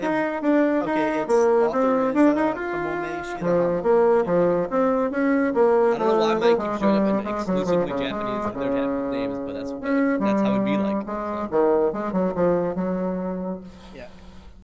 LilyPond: \new Staff \with { instrumentName = "bassoon" } { \time 4/4 \tempo 4 = 141 dis'4 d'4 dis'4 ais4 | c'4 d'8 dis'8 f'2 | f4 ais4 f4 c'4 | cis'4 ais4 a4 ais8 gis8 |
g4 gis8 fis8 f8 cis8 gis4 | cis2. cis'4 | g2 gis4 dis4 | gis8 fis8 f4 fis2 | }